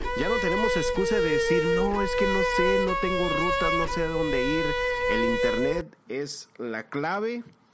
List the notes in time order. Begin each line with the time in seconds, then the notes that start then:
0.04 B4
0.95 A#4
1.94 B4
2.88 C#5
3.87 B4